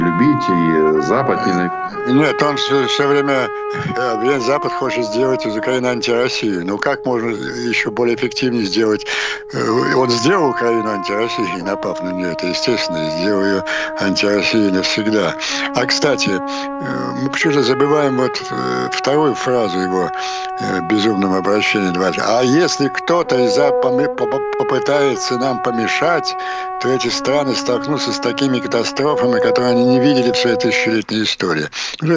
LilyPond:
\new Staff \with { instrumentName = "trombone" } { \time 4/4 \tempo 4 = 62 f'4 fis'4 gis'2 | fis'8 f'8 dis'4 gis'2~ | gis'2 f'2 | dis'1 |
cis'2 gis'4 fis'4~ | fis'1 | b4 gis'4 fis'2 | cis'2 b2 | }